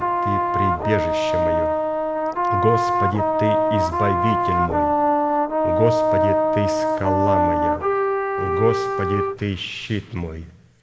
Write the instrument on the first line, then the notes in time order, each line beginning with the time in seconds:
trombone
0.00 F4
0.81 D#4
2.35 F4
3.16 D#4
3.91 F4
4.71 D4
5.49 D#4
7.01 D4
7.81 G4